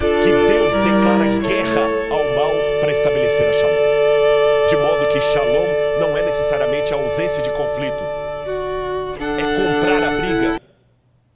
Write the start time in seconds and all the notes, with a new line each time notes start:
0.00 D4 F4 A4 D5
0.71 G3 E4 A#4
1.40 A3 A4 C#5
2.11 D3 F#4 D5
8.45 F#4
9.19 D4 A4 F#5
10.26 E4